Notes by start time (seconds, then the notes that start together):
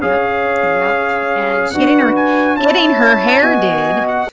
0.00 C#4 G#4 C#5 F5
1.70 D4 F#4 B4 F#5
2.16 G#5
2.56 C#4 E4 C#5 A5
3.41 B3 F#4 D#5 G#5
4.07 F#5